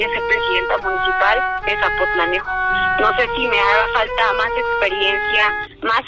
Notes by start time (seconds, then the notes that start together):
0.00 A#4
0.82 F#4
1.61 G#4
2.45 F#4
3.25 A#4
4.07 B4
4.47 A#4
4.89 G#4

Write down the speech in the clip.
día ser presidenta municipal de Zapotlanejo. No sé si me haga falta más experiencia, más